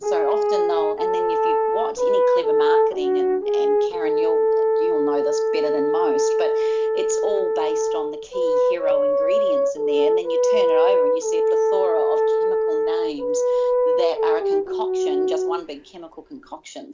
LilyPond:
\new Staff \with { instrumentName = "horn" } { \time 4/4 \tempo 4 = 123 gis'2 a'2 | b'4 a'4 fis'4 gis'4 | a'1~ | a'1~ |
a'4 b'4 cis''2 | a'4 b'2 a'4~ | a'2. b'4~ | b'4 a'8 g'8 fis'2 | }